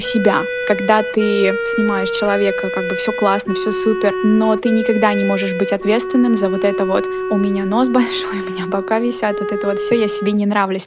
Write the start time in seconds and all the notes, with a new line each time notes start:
0.03 B4
1.17 A#4
2.28 B4
3.45 F#4
4.62 B4
5.78 F#4
9.25 G#4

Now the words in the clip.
себя когда ты снимаешь человека, как бы все классно, все супер, но ты никогда не можешь быть ответственным за вот это вот у меня нос большой, у меня бока висят, вот это вот все я себе не нравлюсь.